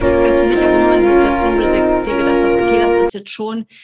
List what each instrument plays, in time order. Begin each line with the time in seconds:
0.00 double bass A#3, horn C#4, viola F4, flute A#4
0.53 double bass C4, horn D#4
1.01 double bass C#4, horn F4
1.54 double bass C4, horn D#4
2.06 double bass C#4, horn F4, viola A#4
2.59 double bass A#3